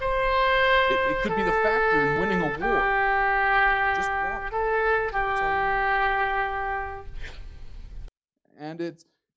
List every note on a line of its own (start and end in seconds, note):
0.00 1.28 C5
1.28 2.57 A4
2.60 4.51 G4
4.51 5.12 A4
5.12 7.05 G4